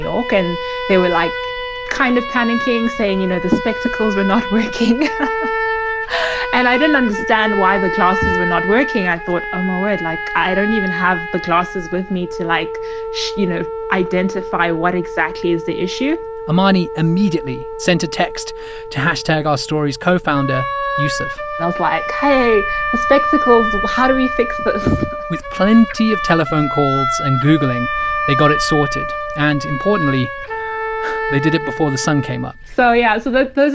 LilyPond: \new Staff \with { instrumentName = "oboe" } { \time 4/4 \tempo 4 = 59 b'2 cis''4 b'4~ | b'4 a'4 b'4 a'4~ | a'4 gis'2. | a'1~ |
a'1 | cis''4 d''2.~ | d''4 cis''8 d''8 e''4 d''4~ | d''4 cis''4 a'2 | }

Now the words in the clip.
York. And they were like kind of panicking, saying, you know, the spectacles were not working. And I didn't understand why the glasses were not working. I thought, oh my word, like I don't even have the glasses with me to like, sh- you know, identify what exactly is the issue. Amani immediately sent a text to hashtag our stories co-founder Yusuf. And I was like, hey, the spectacles, how do we fix this? With plenty of telephone calls and Googling, they got it sorted. And importantly, they did it before the sun came up. So, yeah, so that, those